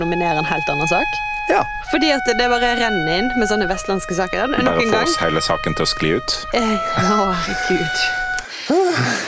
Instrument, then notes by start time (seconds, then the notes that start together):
oboe
0.00 G#5
1.86 F#5
3.72 D#5
6.55 E5
7.47 F#5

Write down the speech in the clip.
å nominere en helt annen sak? Ja. Fordi at det bare renner inn med sånne vestlandske saker. Nok bare få oss hele saken til å skli ut. Eh, Å, herregud.